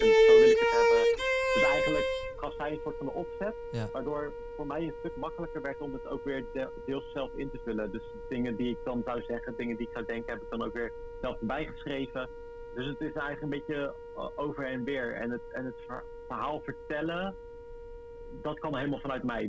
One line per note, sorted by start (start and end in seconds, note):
0.00 0.55 A4
0.55 1.14 A#4
1.18 2.34 C5
2.34 19.40 A#4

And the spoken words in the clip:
en zo wil ik het hebben. Dus eigenlijk gaf zij een soort van de opzet. Ja. Waardoor voor mij een stuk makkelijker werd om het ook weer de- deels zelf in te vullen. Dus dingen die ik dan zou zeggen, dingen die ik zou denken, heb ik dan ook weer zelf erbij geschreven. Dus het is eigenlijk een beetje uh, over en weer. En het, en het ver- verhaal vertellen, dat kan helemaal vanuit mij.